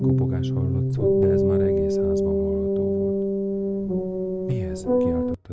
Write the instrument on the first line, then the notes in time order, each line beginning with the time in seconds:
tuba
0.00 C3
1.01 G3
3.88 F#3
4.86 B3